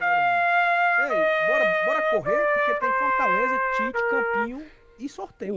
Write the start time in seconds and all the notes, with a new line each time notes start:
0.00 F5
1.09 D#5
2.25 D5
2.81 C5
3.93 A#4